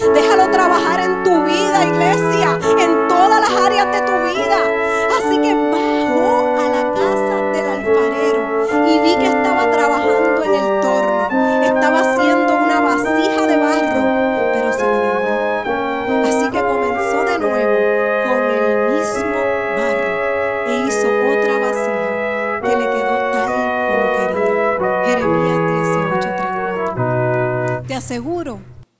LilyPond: <<
  \new Staff \with { instrumentName = "trumpet" } { \time 4/4 \tempo 4 = 69 a'2 b'4 a'4 | d''4 e''4 fis''2 | e''2 f''2 | ais''4 a''8 g''8 f''4 g''4~ |
g''4 gis''4 g''4 f''4 | dis''2 e''2 | dis''4 e''4 fis''4 dis''4 | e''8 dis''8 cis''2 b'4 | }
  \new Staff \with { instrumentName = "horn" } { \time 4/4 e'4 fis'4 gis'4 e'4 | b'4 a'2 b'4~ | b'4 a'2 ais'8 c''8 | d''4 c''4. ais'4. |
c''2 ais'4 gis'8 ais'8 | c''2 cis''2 | b'2 cis''4 b'4~ | b'2~ b'8 ais'8 fis'4 | }
  \new Staff \with { instrumentName = "trombone" } { \time 4/4 cis'4. d'4 e'8 cis'4 | fis'4 e'4 d'2~ | d'4 cis'4 d'2 | g'8 f'8 dis'4 f'4 dis'4~ |
dis'4 f'8 dis'8 cis'8 dis'8 f'8 g'8 | gis'1~ | gis'2 fis'2 | e'8 fis'8 gis'4 fis'8. e'16 dis'4 | }
  \new Staff \with { instrumentName = "tuba" } { \time 4/4 a8 gis8 fis4 e4 a4 | b4 cis'4 d'4 b4 | g4 a4 d'8 c'8 ais8 a8 | g4 c'4 d'4 dis'8 d'8 |
c'8 ais8 gis4 ais8 c'8 cis'4 | gis2 cis'2 | gis2 ais4 b8 ais8 | gis8 fis8 e4 fis4 b,4 | }
>>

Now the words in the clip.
Déjalo trabajar en tu vida, iglesia, en todas las áreas de tu vida. Así que bajó a la casa del alfarero y vi que estaba trabajando en el torno. Estaba haciendo una vasija de barro, pero se le dañó. Así que comenzó de nuevo con el mismo barro e hizo otra vasija que le quedó tal como quería. Jeremías 18, 3, 4. Te aseguro